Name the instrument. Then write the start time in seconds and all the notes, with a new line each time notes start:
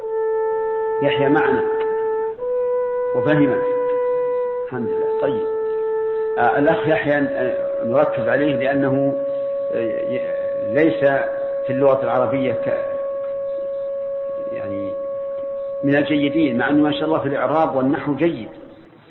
horn
0.00 A4
2.37 B4
4.74 A4
7.10 C#5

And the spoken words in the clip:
يحيى معنا وفهمك الحمد لله. طيب. آه الأخ يحيى آه، نركز عليه لأنه آه، ليس في اللغة العربية ك يعني من الجيدين مع أنه ما شاء الله في الإعراب والنحو جيد.